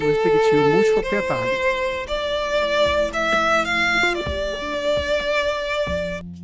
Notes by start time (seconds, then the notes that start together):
0.00 A4
1.03 C5
2.07 D5
3.13 E5
3.64 F5
4.14 D5